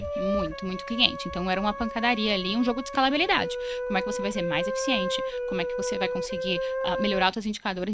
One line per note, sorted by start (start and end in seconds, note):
0.00 0.48 D5
0.49 3.36 C#5
3.36 4.33 B4
4.34 5.30 C5
5.30 6.27 B4
6.28 7.24 C5